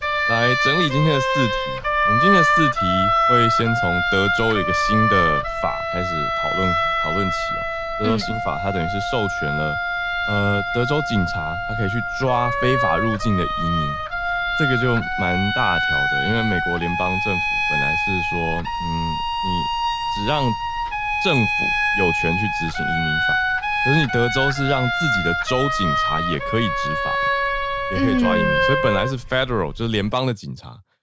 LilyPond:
\new Staff \with { instrumentName = "oboe" } { \time 4/4 \tempo 4 = 66 d''4 c''4 d''4 e''4 | f''4 d''4 e''2~ | e''4 f''2.~ | f''4. cis''4 dis''4 f''8~ |
f''8 fis''2 gis''4.~ | gis''8 ais''2~ ais''8 gis''4~ | gis''4 fis''4 gis''8 fis''8 f''4 | dis''4 cis''2 c''4 | }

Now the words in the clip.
来整理今天的四题。我们今天的四题会先从德州有一个新的法开始讨论讨论起哦。德州新法它等于是授权了，呃，德州警察他可以去抓非法入境的移民，这个就蛮大条的。因为美国联邦政府本来是说，嗯，你只让政府有权去执行移民法，可是你德州是让自己的州警察也可以执法了，也可以抓移民，所以本来是 federal 就是联邦的警察。